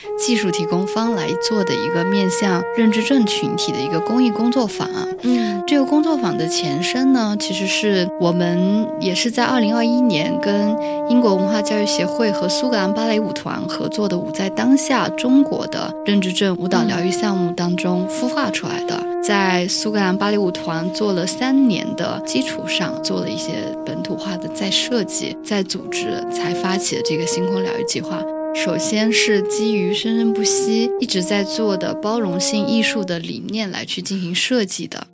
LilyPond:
\new Staff \with { instrumentName = "horn" } { \time 4/4 \tempo 4 = 58 gis'4 ais'2 gis'4~ | gis'8 fis'8 f'2 dis'4~ | dis'4 d'2.~ | d'4 dis'2. |
f'4 dis'4 f'4 dis'4~ | dis'1~ | dis'4 f'4 ais'4 dis'4 | gis'4 g'4 dis'4 cis'4 | }